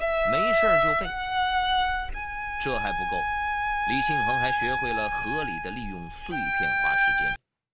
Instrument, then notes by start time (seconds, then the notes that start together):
violin
0.00 E5
1.03 F#5
2.13 G#5
6.30 G5